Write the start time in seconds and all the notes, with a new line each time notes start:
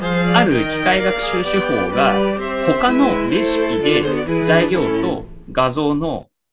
0.00 F3 G#4 C5 F5
0.24 D5
0.48 D#3 A#4 D#5 G5
0.95 A#3 D5 F5
1.21 G#4
1.42 B3 G4 G5
1.89 G3 B4 D5
2.37 C4 C5 E5
2.83 G#3 E4 B4
3.29 A3 A4 C5
3.80 D3 F4 D5
4.03 B3 G#4 C5
4.12 F#4 D5
4.25 E3 E4 G#4 B4
4.50 D4
4.72 A2 C#4 E4 A4